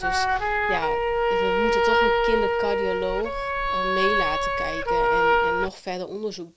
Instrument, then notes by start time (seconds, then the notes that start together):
oboe
0.00 F#4
0.39 G#4
0.80 A#4
3.24 C#5
4.85 A#4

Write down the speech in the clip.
Dus ja, we moeten toch een kindercardioloog uh, mee laten kijken en, en nog verder onderzoek